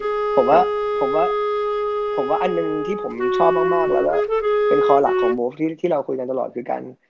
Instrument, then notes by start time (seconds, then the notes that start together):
clarinet
0.00 G#4
3.17 F#4
4.09 G#4
4.27 A4
4.41 G#4
5.02 F#4